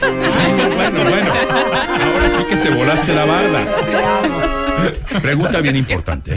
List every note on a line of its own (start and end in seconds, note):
0.00 0.60 C3
0.00 0.91 D#4
0.00 1.24 G4
0.00 0.90 C5
0.60 1.83 C4
0.91 1.20 F4
0.91 1.22 D5
1.20 1.81 G4
1.20 1.85 C5
1.20 1.82 D#5
1.82 2.44 D4
1.82 2.46 F4
1.82 3.05 A#4
1.82 2.44 F5
2.44 3.05 D#4
2.44 2.77 D#4
2.44 3.07 G5
2.78 3.07 D4
3.05 3.67 C4
3.05 3.68 D#4
3.05 3.66 G#4
3.05 3.65 G#5
3.65 4.27 G#3
3.65 4.88 G#4
3.65 4.27 C5
3.65 4.27 D#5
4.27 4.88 C#4
4.27 4.88 C#5
4.27 4.88 E5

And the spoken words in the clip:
Sí, no, bueno, bueno. Ahora sí que te volaste la barda. Te amo. Pregunta bien importante.